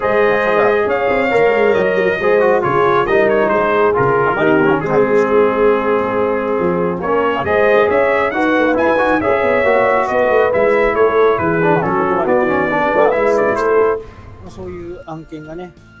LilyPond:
<<
  \new Staff \with { instrumentName = "trumpet" } { \time 4/4 \tempo 4 = 137 dis''2 f''2 | dis''2 cis''4 dis''8 cis''8 | c''4 ais'2 gis'4~ | gis'1 |
cis''4 dis''4 e''4 fis''4 | gis''4 e''2 dis''4 | e''4 cis''4 b'4 a'4 | d''2 e''8 d''8 c''4 | }
  \new Staff \with { instrumentName = "horn" } { \time 4/4 c''2 cis''2~ | cis''4 c''4 gis'4 ais'4 | gis'2 g'4 gis'4~ | gis'1 |
ais'4 c''4 cis''4 b'4~ | b'4 cis''2 b'4~ | b'4 a'4 gis'4 fis'4~ | fis'4 b'2 a'4 | }
  \new Staff \with { instrumentName = "trombone" } { \time 4/4 gis'2. ais'4~ | ais'4 gis'8 fis'8 f'4 dis'4~ | dis'4 f'4 dis'8 cis'8 c'4~ | c'1 |
cis'4 gis'2 fis'4 | e'8 fis'8 gis'4 fis'2 | e'2~ e'8 d'8 cis'4 | b8 cis'8 d'4 e'2 | }
  \new Staff \with { instrumentName = "tuba" } { \time 4/4 gis2 cis'8 c'8 ais8 gis8 | fis4 gis4 cis4 g4 | gis4 cis4 dis4 gis4~ | gis2. f4 |
ais4 gis4 cis'4 dis'4 | e'8 dis'8 cis'8 b8 ais4 b8 a8 | gis4 a4 e4 fis4 | b4. a8 gis4 a4 | }
>>